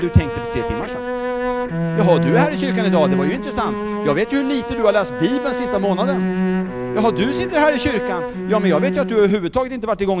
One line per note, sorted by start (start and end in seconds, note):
0.00 0.83 A#3
0.86 1.69 B3
1.69 2.50 E3
2.50 3.33 F#3
3.36 4.17 G#3
4.17 5.00 A#3
5.00 5.83 B3
5.83 6.66 F#3
6.67 7.50 B2
7.50 8.33 B3
8.33 9.16 F#3